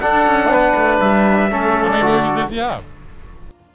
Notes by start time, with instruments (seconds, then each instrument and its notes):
0.00 trombone D4, cello D4, oboe A4, trumpet F#5
0.26 cello C#4
0.48 cello B3, oboe B4
0.74 cello A3
1.00 cello G3, trumpet E5
1.49 cello A3, trombone C#4, oboe A4
1.87 trumpet D5
1.97 cello D3, trombone F#4